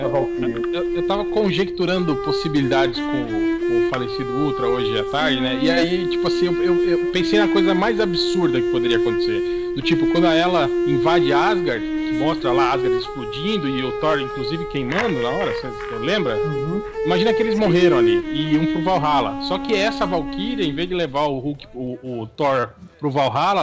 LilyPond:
\new Staff \with { instrumentName = "viola" } { \time 4/4 \tempo 4 = 92 f'2. g'4 | f'8 d'8 e'8 f'8 g'2 | c'4 f'2 e'4 | f'2. e'4 |
f'2 dis'4 f'8 fis'8 | gis'2. ais'4 | gis'2 a'4 f'4 | dis'4 cis'2. | }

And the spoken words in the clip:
uma Valkyria. Eu, eu tava conjecturando possibilidades com, o- com o falecido Ultra hoje à tarde, né? E aí, tipo assim, eu, eu- eu pensei na coisa mais absurda que poderia acontecer. Do tipo, quando ela invade Asgard, que mostra lá Asgard explodindo e o Thor, inclusive, queimando na hora, você lembra? Uhum. Imagina que eles morreram ali e iam pro Valhalla. Só que essa Valkyria, em vez de levar o Hulk, o, o Thor pro Valhalla,